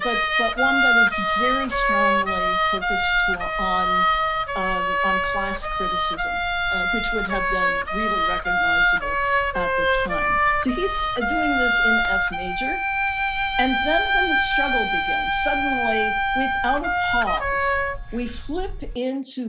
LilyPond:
\new Staff \with { instrumentName = "oboe" } { \time 4/4 \tempo 4 = 107 dis''4 f''4 dis''4 cis''4 | dis''4 f''4 dis''2 | cis''2 dis''4 f''4~ | f''4 cis''4 dis''4 f''4 |
cis''4 c''4 d''4 dis''4 | f''2 g''2~ | g''1~ | g''2 f''8. dis''16 cis''4 | }